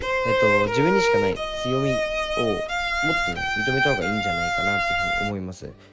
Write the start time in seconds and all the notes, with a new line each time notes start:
0.01 C5
0.66 A#4
1.36 D#5
2.68 F5
3.35 G5
4.01 F5